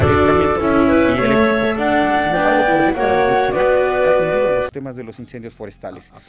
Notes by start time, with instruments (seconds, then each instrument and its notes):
0.00 double bass D4, viola F#4, clarinet A4, flute D5
0.59 double bass C#4, viola E4, flute E5
0.87 clarinet B4
1.16 double bass A3, viola A4, clarinet C#5
1.77 double bass D4, clarinet D5, flute F#5
2.32 double bass B3, viola D4, flute G5
2.67 viola E4
2.94 double bass A#3, viola F#4, clarinet C#5, flute F#5
3.50 double bass B3, clarinet B4, flute D5